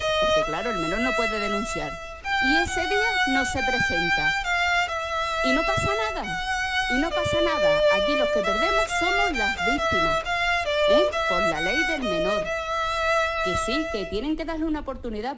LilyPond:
\new Staff \with { instrumentName = "violin" } { \time 4/4 \tempo 4 = 135 dis''4 e''2.~ | e''4 g''4 fis''2 | g''2 f''4 e''4~ | e''2 fis''2 |
d''2. e''4 | f''4 g''8 f''8 e''4 f''4 | d''4 e''4 fis''4 dis''4 | e''1 | }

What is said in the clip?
porque claro, el menor no puede denunciar. Y ese día no se presenta. Y no pasa nada, y no pasa nada. Aquí los que perdemos somos las víctimas, ¿eh? Por la ley del menor que sí, que tienen que darle una oportunidad